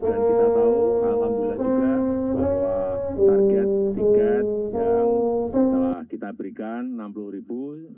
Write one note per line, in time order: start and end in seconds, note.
0.02 1.58 A#3
1.58 2.36 C4
2.39 3.16 C#4
3.16 3.95 G3
3.97 4.73 G#3
4.73 5.52 A#3
5.53 5.92 C4